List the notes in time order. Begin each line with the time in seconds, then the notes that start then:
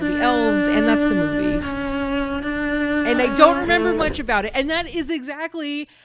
0.00 D4
1.62 C#4
2.43 D4
3.22 C#4
3.66 A3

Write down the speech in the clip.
to the elves and that's the movie and I, don't remember much about it and that is exactly